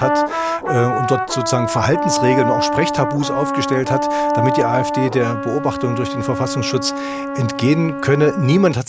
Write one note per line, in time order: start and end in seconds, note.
0.00 0.30 D4
0.30 0.62 E4
0.66 1.29 F#4
1.29 1.91 E4
1.91 3.19 D4
3.21 3.83 C#4
3.83 5.11 D4
5.12 8.76 C#4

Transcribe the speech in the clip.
hat äh, und dort sozusagen Verhaltensregeln und auch Sprechtabus aufgestellt hat, damit die AfD der Beobachtung durch den Verfassungsschutz entgehen könne. Niemand hat